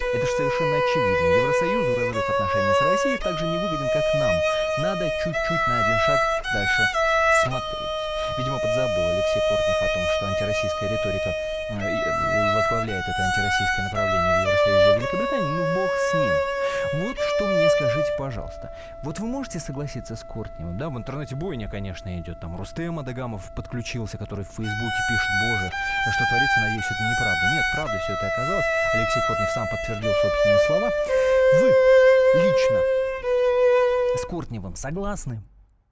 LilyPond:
\new Staff \with { instrumentName = "violin" } { \time 4/4 \tempo 4 = 56 b'2 cis''4 dis''4~ | dis''4 e''4 fis''8 e''8 dis''4~ | dis''2. e''4 | fis''4 e''8 d''8 cis''2 |
d''4 e''2.~ | e''2. fis''4 | g''4 fis''4 e''2 | d''4 c''2 b'4 | }